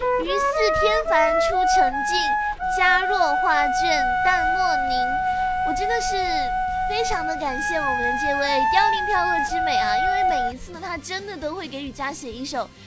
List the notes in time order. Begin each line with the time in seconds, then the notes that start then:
0.00 B4
0.26 C#5
0.52 D#5
1.04 E5
1.51 F#5
1.91 G#5
2.58 F#5
7.44 G#5
8.46 A5
8.96 G#5
9.48 F#5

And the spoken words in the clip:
于似天凡出尘境，佳若画卷淡墨凝。我真的是非常的感谢我们的这位凋零飘落之美啊！因为每一次呢，他真的都会给雨佳写一首